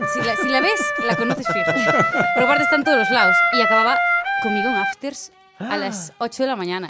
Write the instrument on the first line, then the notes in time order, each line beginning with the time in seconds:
trumpet
0.00 D5
1.44 E5
2.11 F5
2.84 G5
3.18 F5
3.52 E5
3.87 F5
4.24 G5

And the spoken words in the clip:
Si la, si la ves, la conoces fijo. Pero aparte está en todos los lados. Y acababa conmigo en afters a las 8 de la mañana.